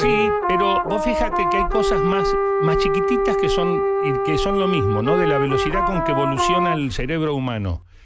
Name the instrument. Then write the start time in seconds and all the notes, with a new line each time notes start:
trombone
0.00 G#4
0.42 F4
0.88 D#4
1.31 F4
1.70 G4
5.04 G#4
5.49 G4
5.73 F4
5.93 E4
6.36 F4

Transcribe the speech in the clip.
Sí, pero vos fíjate que hay cosas más, más chiquititas que son, y que son lo mismo, ¿no? De la velocidad con que evoluciona el cerebro humano.